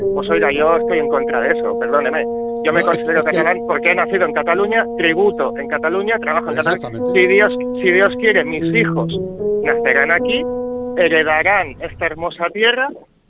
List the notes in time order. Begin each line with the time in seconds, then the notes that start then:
0.00 G3
0.25 G#3
0.55 A#3
6.97 B3
8.57 E3
9.11 F#3
9.38 G#3
9.63 A#3
10.17 B3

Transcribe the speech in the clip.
Pues oiga, yo estoy en contra de eso, perdóneme. Yo me No, considero es que- catalán porque he nacido en Cataluña, tributo en Cataluña, trabajo en Cataluña. Si Dios, si Dios quiere, mis hijos nacerán aquí, heredarán esta hermosa tierra